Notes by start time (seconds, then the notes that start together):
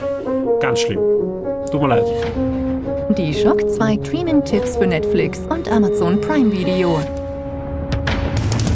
0.00 C#4
0.25 C4
0.45 A#3
0.94 G#3
1.19 F#3
1.43 C#4
1.90 A#3
2.35 C4
2.85 C#4
3.33 G#3
3.78 C#3
4.26 C#4
4.52 B3
4.73 A#3
4.96 G#3
5.20 F#3
5.66 G#3
6.61 C#4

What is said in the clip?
ganz schlimm. Tut mir leid. Die Shock 2 Streaming-Tipps für Netflix und Amazon Prime Video.